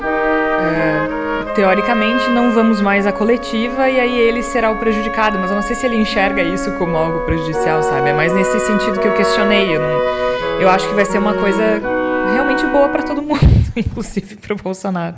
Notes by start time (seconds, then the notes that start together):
0.00 D#3 D#4 G4 D#5
0.73 G#3 G#4 C5
1.07 A#4 C#5
1.45 G#4 C5 D#5
2.87 C#3 C#5 F5
6.10 C#4
6.82 B3
7.51 A#3 F#4 F#5
8.24 B3 B4 D#5
8.92 A#3 C#5 E5
9.65 B3 B4 D#5
10.37 E3 G#4 C#5
11.07 F#3 F#4 A#4
11.46 E4
11.79 B2 D#4 F#4 B4